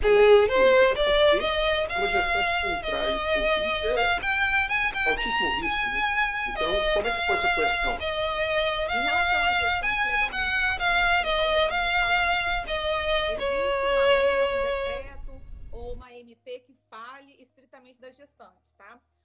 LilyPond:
\new Staff \with { instrumentName = "violin" } { \time 4/4 \tempo 4 = 128 gis'4 c''4 d''4 dis''4 | f''2 dis''2~ | dis''8 f''8 g''4 gis''8 g''8 ais''4 | gis''2 dis''4 f''4~ |
f''4 dis''2 f''4~ | f''4 gis''4 fis''4 f''4 | dis''4 f''2 dis''4~ | dis''8 cis''2.~ cis''8 | }